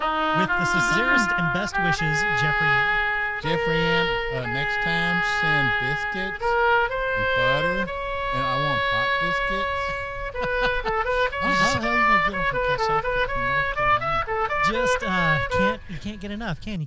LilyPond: \new Staff \with { instrumentName = "oboe" } { \time 4/4 \tempo 4 = 122 dis'4 f'2~ f'8 g'8 | gis'2. ais'4~ | ais'4 gis'2.~ | gis'4 ais'4 c''2 |
cis''1~ | cis''4 b'4 a'8 b'8 cis''4 | d''4 cis''8 b'8 a'8 b'8 cis''4 | d''8 e''8 a'8 d''8 b'8 cis''4 b'8 | }